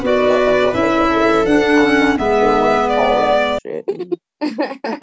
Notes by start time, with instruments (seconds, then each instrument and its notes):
0.00 tuba B3, clarinet F#4, viola B4, violin D5
0.72 tuba C#4, clarinet E4, violin E5
1.10 viola A4
1.45 tuba D4, clarinet D4, violin F#5
1.82 clarinet C#4
2.17 tuba G#3, clarinet B3, viola B4, violin E5
2.88 violin D5